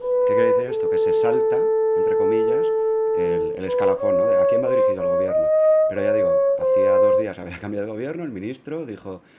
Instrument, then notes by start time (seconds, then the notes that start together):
horn
0.00 B4
0.67 A4
3.64 B4
3.97 C#5
4.63 C5
4.97 C#5
5.27 D#5
5.95 C#5
6.58 C5